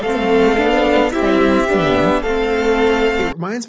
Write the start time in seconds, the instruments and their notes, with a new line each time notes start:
0.00 cello A3, viola C4, violin A4 F5
0.57 cello B3, viola D4
1.11 cello C4, viola E4, violin G4 E5
1.68 cello B3, viola D4
2.21 cello A3, viola C4, violin A4 F5